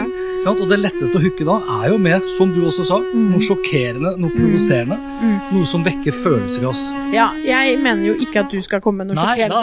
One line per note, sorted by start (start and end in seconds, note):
0.00 0.91 F#4
0.92 1.20 F4
1.20 4.23 F#4
4.24 4.85 F4
4.86 6.07 C#4
6.07 6.68 B3
6.69 7.28 C#4
7.28 7.88 D#4
7.88 8.19 E4
8.21 8.35 D#4
8.35 8.50 C#4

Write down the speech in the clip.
gang. Og det letteste å hooke da er jo med, som du også sa, noe sjokkerende, noe provoserende. Noe som vekker følelser i oss. Ja, jeg mener jo ikke at du skal komme med noe sjokkerende.